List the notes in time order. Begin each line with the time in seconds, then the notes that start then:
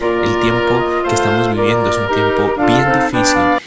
0.00 A#2 F4 A#4 D5
0.50 A#3
0.78 D#5
1.03 A3 C5 F5
1.55 A#3 A#4 D5
2.07 D#4 G4 A#4
2.56 D4 F4 A4 F5
2.84 C4 D#4
3.09 B3 D4 D5 G5
3.34 F5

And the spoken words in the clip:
El tiempo que estamos viviendo es un tiempo bien difícil.